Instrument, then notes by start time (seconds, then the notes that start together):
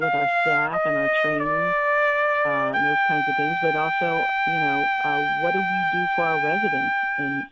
trumpet
0.00 F5
0.72 D#5
1.39 D5
2.72 G5